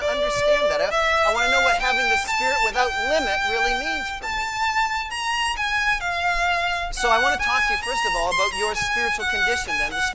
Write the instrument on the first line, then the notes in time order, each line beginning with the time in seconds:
violin
0.00 D5
0.90 E5
1.34 F5
1.79 G5
2.27 A5
2.73 G5
4.22 A5
5.10 A#5
5.57 G#5
6.00 F5
6.96 F#5
7.39 G#5
7.81 A#5
8.31 C6
8.51 A#5
8.74 G#5
9.19 F#5
9.67 G#5
9.91 F#5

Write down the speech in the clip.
to understand that. I, I want to know what having the Spirit without limit really means for me. So I want to talk to you, first of all, about your spiritual condition then this